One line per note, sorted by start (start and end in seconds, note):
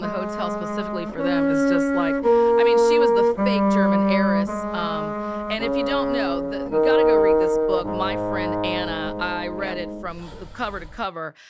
0.00 1.11 G#3
1.17 2.22 C#4
2.22 3.33 A#3
3.36 4.45 G3
4.45 5.57 G#3
5.58 6.69 C#3
6.70 7.81 D#3
7.83 10.05 G#2